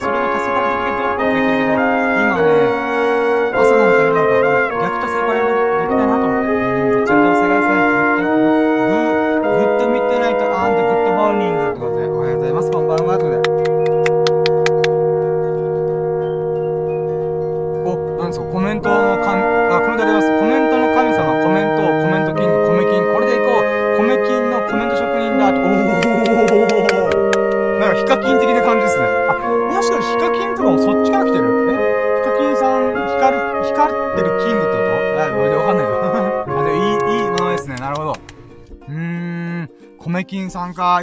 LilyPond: <<
  \new Staff \with { instrumentName = "trumpet" } { \time 4/4 \tempo 4 = 51 cis''4 dis''8 f''8 fis''4 f''8 dis''16 f''16 | cis''4 dis''4 f''4 fis''4 | f''2 dis''2~ | dis''1 |
f''4 g''2 dis''4~ | dis''4 f''2 dis''4 | f''4 cis''4 dis''2 | f''8 dis''2~ dis''8 cis''4 | }
  \new Staff \with { instrumentName = "horn" } { \time 4/4 gis'2 ais'4 c''4 | ais'4. gis'4 ais'4. | b'4 ais'8 gis'8 fis'2~ | fis'1 |
ais'2. c''4~ | c''4 cis''2. | c''4 ais'4 gis'8 ais'8 c''4 | cis''2 c''4 gis'4 | }
  \new Staff \with { instrumentName = "trombone" } { \time 4/4 f'4 dis'4 cis'4 c'4 | f'8 fis'4 gis'8 f'4 dis'4~ | dis'4 d'4 ais2~ | ais1 |
d'4 dis'2. | gis'2 ais'2 | f'2 dis'4 gis'4~ | gis'4 ais'4 gis'8 fis'8 f'4 | }
  \new Staff \with { instrumentName = "tuba" } { \time 4/4 cis'4 c'4 ais4 a4 | ais4 c'4 d'4 dis'4 | gis4 ais4 dis2~ | dis1 |
ais4 dis'4 dis4 gis4~ | gis4 cis'8 c'8 ais8 gis8 g4 | a4 ais4 c'4 gis4 | cis'4 fis4 gis4 cis4 | }
>>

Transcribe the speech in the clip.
それの黄昏時がどうこうとか言ってるけど、今ね、朝なのか夜なのかわかんない。逆とそういうかれるどきたいなと思って。うん、どちらでも正解ですね。Good、goo、goo、good midnight good morning ってことで、おはようございます。こんばんは。ということで。お、なんですかコメントの神、あ、コメントあります。コメントの神様、コメント、コメントキング、コメキン、これでいこう。コメキンのコメント職人だと、おおなんかヒカキン的な感じですね。あ、もしかしてヒカキンとかもそっちから来てる？え？ヒカキンさん、光る、光ってるキングってこと？あ、わかんないな。あ、でもいい、いいものですね。なるほど。うーん、コメキンさんか。